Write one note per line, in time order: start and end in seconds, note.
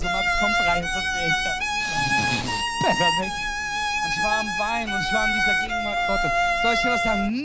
0.03 0.81 F5
0.81 1.60 F#5
1.60 2.41 G#5
2.46 3.22 A#5
3.22 4.84 G#5
4.86 5.68 F#5
5.68 7.29 F5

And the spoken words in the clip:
So, Mathis, kommst rein. Ich Besser nicht. Und ich war am Weinen und ich war in dieser Gegenwart Gottes. Soll ich dir was sagen?